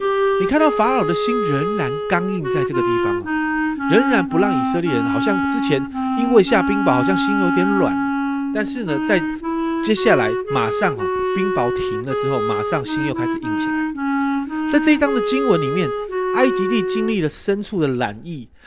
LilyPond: \new Staff \with { instrumentName = "clarinet" } { \time 4/4 \tempo 4 = 112 g'4 gis'2.~ | gis'8 fis'8 f'4 dis'4 cis'4 | c'4 cis'2 c'4 | cis'1~ |
cis'8 dis'4 e'4 fis'4 gis'8~ | gis'8 fis'2 gis'4. | dis'8 e'8 dis'4 cis'4 dis'4 | gis'2 fis'2 | }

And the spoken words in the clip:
你看到法老的心仍然刚硬在这个地方啊，仍然不让以色列人，好像之前因为下冰雹，好像心有点软了。但是呢，在接下来马上哈冰雹停了之后，马上心又开始硬起来。在这一章的经文里面。埃及地经历了牲畜的染疫，